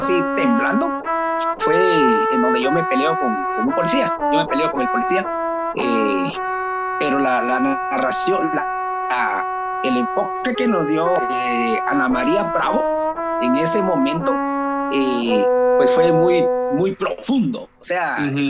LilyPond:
\new Staff \with { instrumentName = "trombone" } { \time 4/4 \tempo 4 = 114 cis'2 e'4 a'4~ | a'4 fis'2 e'4 | d'8 e'8 fis'4 e'4 cis'4 | fis'1~ |
fis'1 | gis'4 fis'2 e'4 | dis'4 e'2 cis'4~ | cis'4 b2. | }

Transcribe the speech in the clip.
así temblando fue en donde yo me peleo con, con un policía. Yo me peleo con el policía, eh, pero la, la narración, la, el enfoque que nos dio eh, Ana María Bravo en ese momento, pues fue muy, muy profundo. O sea,